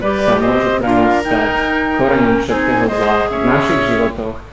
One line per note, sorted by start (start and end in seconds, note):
0.00 0.42 G3
0.00 0.83 G4
0.00 0.41 B4
0.00 0.39 D5
0.39 0.84 C4
0.39 0.81 C5
0.39 0.80 D#5
0.81 1.25 D4
0.81 1.24 F4
0.81 2.45 A#4
0.81 1.22 F5
1.23 2.06 D#4
1.23 2.05 D#4
1.23 2.47 G5
2.05 2.46 A#3
2.05 2.47 C#4
2.48 2.90 C4
2.48 2.88 D#4
2.48 2.87 G#4
2.48 2.87 G#5
2.87 3.29 G#3
2.87 4.11 G#4
2.87 3.28 C5
2.87 3.28 D#5
3.28 4.11 C#4
3.28 4.11 C#5
3.28 4.11 E5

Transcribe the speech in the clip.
sa môžu pre nás stať koreňom všetkého zla v našich životoch,